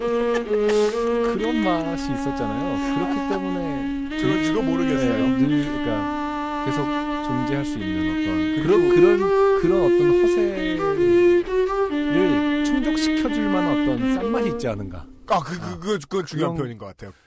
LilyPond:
\new Staff \with { instrumentName = "viola" } { \time 4/4 \tempo 4 = 131 ais4 gis4 ais4 dis'4 | cis'1~ | cis'4 dis'4 c'2 | d'1~ |
d'4 dis'2 f'4 | g'4 f'2 dis'8 g'8 | f'4 fis'8 g'8 d'2 | dis'4 d'4. c'8 ais4 | }